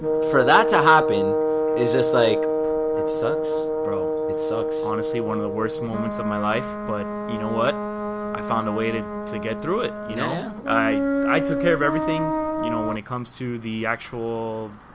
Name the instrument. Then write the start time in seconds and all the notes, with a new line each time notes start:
bassoon
0.00 D#3
5.91 G#3
10.63 C#4
11.80 D#4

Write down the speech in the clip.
for that to happen is just like it sucks. Bro. It sucks. Honestly, one of the worst moments of my life. But you know what? I found a way to, to get through it. You know, Yeah. I I took care of everything. You know, when it comes to the actual